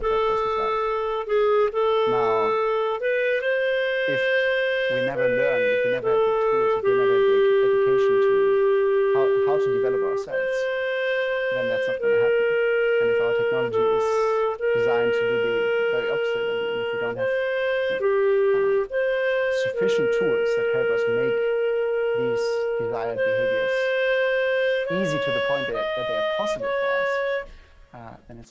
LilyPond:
\new Staff \with { instrumentName = "clarinet" } { \time 4/4 \tempo 4 = 70 a'4. gis'8 a'4. b'8 | c''2 b'4 a'4 | g'1 | c''2 ais'2 |
a'4 ais'2. | c''4 g'4 c''4 ais'4~ | ais'2. c''4~ | c''4 cis''4 dis''4 cis''4 | }